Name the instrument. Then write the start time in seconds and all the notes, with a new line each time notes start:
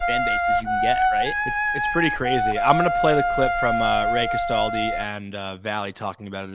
flute
0.00 F5
0.63 F#5
1.23 G#5
2.22 F#5
2.54 F5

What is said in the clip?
fan base as you can get, right? It, it's pretty crazy. I'm gonna play the clip from uh, Ray Castaldi and uh, Valley talking about it